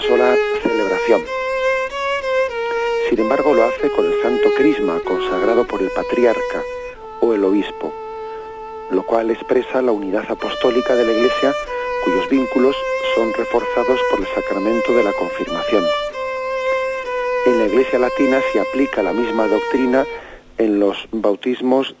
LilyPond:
\new Staff \with { instrumentName = "violin" } { \time 4/4 \tempo 4 = 95 gis'4 ais'4 c''4 cis''8 c''8 | ais'4 c''4 gis'2 | fis'4 b'2 a'4~ | a'1~ |
a'8 d''2 b'4 c''8~ | c''4. b'4 c''4.~ | c''8 d''4 c''4. b'4 | c''2 ais'2 | }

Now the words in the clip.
sola celebración. Sin embargo, lo hace con el santo crisma consagrado por el patriarca o el obispo, lo cual expresa la unidad apostólica de la Iglesia cuyos vínculos son reforzados por el sacramento de la confirmación. En la Iglesia latina se aplica la misma doctrina en los bautismos